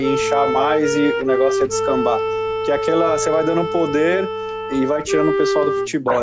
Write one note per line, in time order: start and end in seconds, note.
0.00 0.80 A4
0.80 1.22 A#4
1.24 1.67 G4
1.68 5.06 A4
5.06 5.88 G4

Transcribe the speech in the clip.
e inchar mais e o negócio ia descambar? Que é aquela, você vai dando poder e vai tirando o pessoal do futebol.